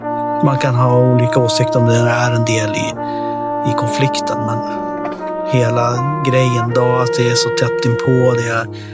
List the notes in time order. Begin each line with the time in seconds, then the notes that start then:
0.00 D4
0.74 D#4
2.95 D4
5.19 D#4
5.94 F4
6.69 A#4